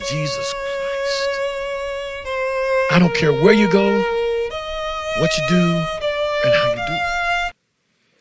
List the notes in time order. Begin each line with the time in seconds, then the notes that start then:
0.00 C#5
2.25 C5
3.02 A#4
4.50 D#5
6.00 D5
6.76 F5